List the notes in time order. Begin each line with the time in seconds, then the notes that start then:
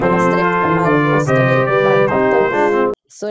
0.00 F3 C4 A4 C5
0.40 F4
0.64 E3
0.83 D3 D5
1.04 B4
1.26 C3 G4 C5 D#5
1.65 G3 B4 D5
2.07 C4 D#4 G4 C5
2.31 A#3
2.49 G#3 D4 F4
2.72 C4